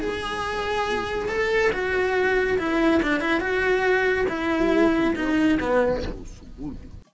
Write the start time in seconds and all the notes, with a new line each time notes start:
0.00 G#4
1.28 A4
1.72 F#4
2.58 E4
3.02 D4
3.20 E4
3.40 F#4
4.28 E4
5.15 D#4
5.59 B3